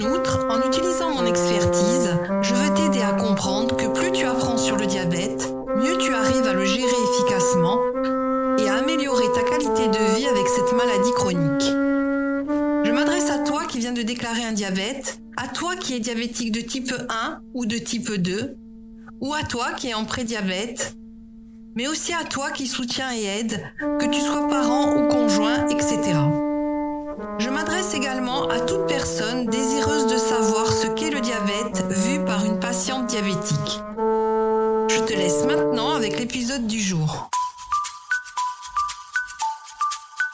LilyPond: \new Staff \with { instrumentName = "bassoon" } { \time 4/4 \tempo 4 = 53 c'4 f4 g4 c4~ | c4 c'4 b4 c'4 | b8 a8 b4 cis'4 d'4 | a1~ |
a1~ | a4 d'2. | gis4 e4 a4. gis8 | fis4 gis4 a4 d4 | }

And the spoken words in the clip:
outre, en utilisant mon expertise, je veux t'aider à comprendre que plus tu apprends sur le diabète, mieux tu arrives à le gérer efficacement et à améliorer ta qualité de vie avec cette maladie chronique. Je m'adresse à toi qui viens de déclarer un diabète, à toi qui es diabétique de type 1 ou de type 2, ou à toi qui es en prédiabète, mais aussi à toi qui soutiens et aide, que tu sois parent ou conjoint, etc. Je m'adresse également à toute personne désireuse de savoir ce qu'est le diabète vu par une patiente diabétique. Je te laisse maintenant avec l'épisode du jour.